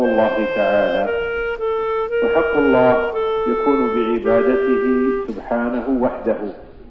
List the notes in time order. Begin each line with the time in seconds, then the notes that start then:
0.00 C5
1.04 A#4
1.58 A4
2.09 A#4
3.12 A4
4.22 G4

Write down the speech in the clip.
الله تعالى وحق الله يكون بعبادته سبحانه وحده.